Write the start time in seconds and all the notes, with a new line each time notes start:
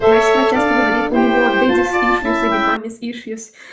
0.00 A3 A4 C#5 E5
0.54 D4 D5 F5
1.11 E4 G4 C5 G5
1.67 F4 A5
1.91 D5
2.21 C#4 E4 E5
2.50 G5